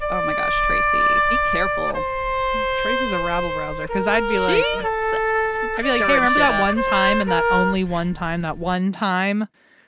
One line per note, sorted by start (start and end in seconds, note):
0.00 1.93 D5
1.93 3.87 C5
3.88 4.83 A#4
4.83 5.79 A4
5.82 6.76 D5
6.76 7.24 C5
7.26 7.75 A#4